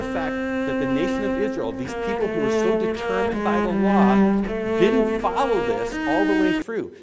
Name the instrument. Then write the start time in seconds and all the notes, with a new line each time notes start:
cello
0.00 C4
1.87 A#3
2.21 A3
2.95 A#3
3.33 G#3
3.69 G3
4.47 A3
5.20 A#3
5.91 D#4